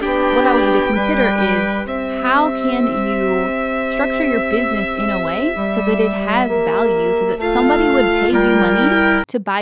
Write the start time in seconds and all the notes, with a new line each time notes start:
0.00 B3 D4 G4 G5
0.91 G3 G4 B4
1.85 C4 C5 E5
5.55 G3
6.47 A#3
7.37 A3 F4 F5
8.30 G3 A#4 G5
8.78 E4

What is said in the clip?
What I want you to consider is how can you structure your business in a way so that it has value so that somebody would pay you money to buy